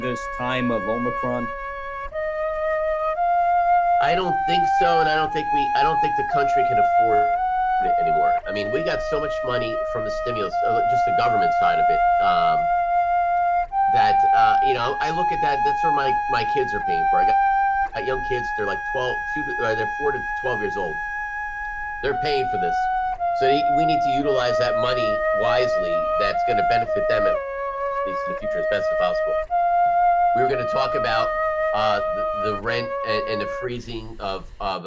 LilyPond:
\new Staff \with { instrumentName = "flute" } { \time 4/4 \tempo 4 = 57 cis''2 dis''4 f''4 | g''4 gis''4 f''4 fis''8 f''8 | dis''2 f''2~ | f''4 g''4 gis''2 |
g''4 gis''2.~ | gis''4 fis''4 f''4 dis''4~ | dis''4 f''8 dis''8 cis''4 dis''4 | f''4 dis''2 cis''4 | }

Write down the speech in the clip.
this time of Omicron? I don't think so, and I don't think we. I don't think the country can afford it anymore. I mean, we got so much money from the stimulus, uh, just the government side of it. Um, that uh, you know, I look at that. That's where my my kids are paying for. I got, got young kids. They're like 12, two to, uh, they're four to twelve years old. They're paying for this, so we need to utilize that money wisely. That's going to benefit them at least in the future as best as possible. We were going to talk about uh, the, the rent and, and the freezing of, of